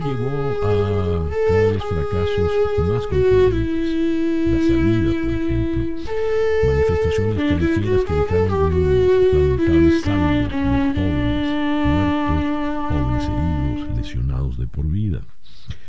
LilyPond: \new Staff \with { instrumentName = "viola" } { \time 4/4 \tempo 4 = 136 gis'2. a'4 | gis'2. fis'4 | e'1~ | e'4.~ e'16 a'2~ a'16~ |
a'8. d'8 e'8 fis'8 gis'8 a'8 g'8 fis'16~ | fis'4.~ fis'16 e'4 d'4 cis'16~ | cis'8. d'2.~ d'16~ | d'1 | }